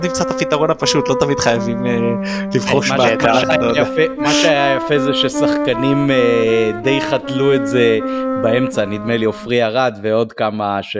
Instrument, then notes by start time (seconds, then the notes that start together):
bassoon
0.00 C4
0.79 B3
1.54 G3
3.06 C4
4.16 D4
4.54 E4
4.93 C4
5.32 D4
5.71 E4
6.08 C4
6.46 F4
6.83 D#4
7.21 C#4
7.97 C4
8.72 G#3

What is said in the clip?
נמצא את הפתרון הפשוט לא תמיד חייבים אה, לבחוש מה שהיה יפה זה ששחקנים אה, די חתלו את זה באמצע נדמה לי עופרי ארד ועוד כמה